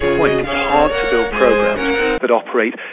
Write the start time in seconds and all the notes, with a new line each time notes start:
0.00 C#3 F4 G#4 C#5
0.22 F#4 D#5
0.43 C#4 G#4 C#5 F5
0.68 C4
0.89 A#3 A#4 F#5
1.30 G#3 G#4 C5 G#5
1.74 A#3 C#4 A#4 F#5
1.98 C4 D#4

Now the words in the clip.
point. It's hard to build programs that operate